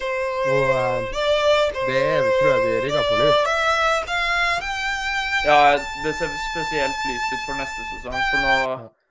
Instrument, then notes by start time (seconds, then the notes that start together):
violin
0.00 C5
1.12 D5
1.74 C5
2.88 D5
3.45 E5
4.07 F5
4.60 G5
5.76 A5
8.11 G5